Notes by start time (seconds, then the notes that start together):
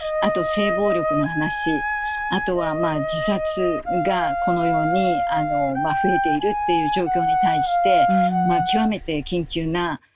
0.00 D#5
1.23 G#5
2.54 D#5
3.84 F5
5.73 G5
6.38 G#5
7.03 F#5
7.66 F5
8.28 F#5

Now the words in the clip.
あと性暴力の話、あとは、まあ、自殺がこのように、あの、まあ、増えているっていう状況に対して、まあ、極めて緊急な